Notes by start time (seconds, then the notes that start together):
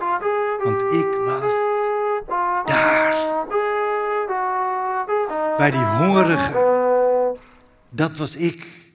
0.00 F4
0.21 G#4
0.59 G4
1.41 G#4
2.29 F4
2.65 D#4
3.50 G#4
4.28 F#4
5.08 G#4
5.29 D#4
5.71 E4
6.12 D#4
6.31 C#4
6.53 B3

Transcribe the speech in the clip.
Want ik was daar. Bij die hongerige. Dat was ik.